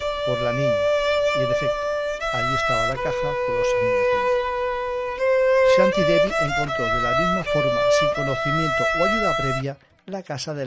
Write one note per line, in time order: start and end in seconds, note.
0.00 2.20 D5
2.20 2.94 E5
2.95 5.18 B4
5.18 5.92 C5
5.92 6.29 D5
6.29 6.47 E5
6.47 6.66 F5
6.67 7.41 E5
7.45 8.14 D5
8.14 9.62 E5